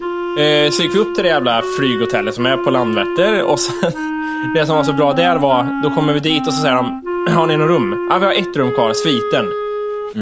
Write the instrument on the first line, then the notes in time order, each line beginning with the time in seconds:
clarinet
0.00 F4
1.57 F#4
2.36 F4
3.91 D#4
4.68 C#4
5.04 C4
5.45 C#4
6.24 C4
7.02 F4
8.57 G#4